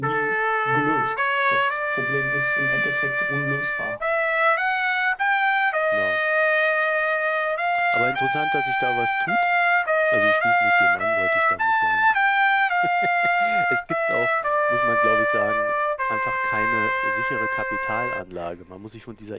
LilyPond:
\new Staff \with { instrumentName = "trumpet" } { \time 4/4 \tempo 4 = 105 a'2 cis''4 d''4~ | d''2. e''4 | fis''4 g''4 dis''2~ | dis''4~ dis''16 f''4 g''4.~ g''16~ |
g''16 f''4 dis''4 f''4 e''8.~ | e''16 a''4 g''4 f''4.~ f''16~ | f''16 e''4 d''2~ d''8. | c''1 | }